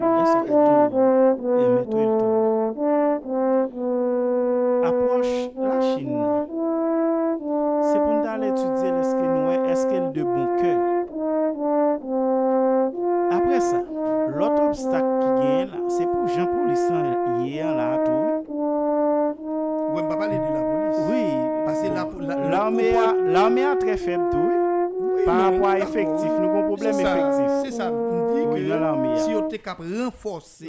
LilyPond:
\new Staff \with { instrumentName = "horn" } { \time 4/4 \tempo 4 = 65 e'8 d'8 c'8 b8 a4 d'8 c'8 | b2 c'8 d'8 e'4 | d'4 c'2 f'4 | dis'8 d'8 c'4 f'4 dis'8 d'8 |
c'4 f'2 dis'4 | d'4 dis'2. | cis'8 fis'4. f'4 fis'4 | dis'4 cis'4 ais4 dis'4 | }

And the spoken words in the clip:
dire. Est-ce que tout est mettre le tort? Approche la Chine, c'est pour nous aller étudier est-ce que nous est-ce qu'elle de bon cœur. Après ça, l'autre obstacle qui gagne là, c'est pour Jean Polisson hier là tout. oui. On pas parler de la police. Oui, Parce que la po- la- l'armée a, l'armée a très faible tout. Oui. Par non, rapport à effectif, oui. nous avons un problème effectif. C'est ça, on me dit Oui, que si on était capable de renforcer,